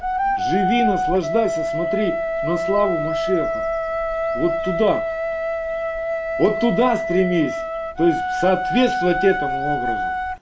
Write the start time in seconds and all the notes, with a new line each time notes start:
0.00 F#5
0.18 G5
0.37 F#5
1.20 E5
7.95 F#5